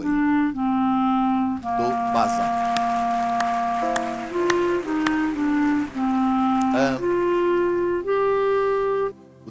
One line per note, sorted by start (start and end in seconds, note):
0.00 0.53 D4
0.53 1.60 C4
1.61 4.29 A#3
4.30 4.82 F4
4.82 5.33 D#4
5.33 5.86 D4
5.93 6.98 C4
6.98 8.04 F4
8.04 9.11 G4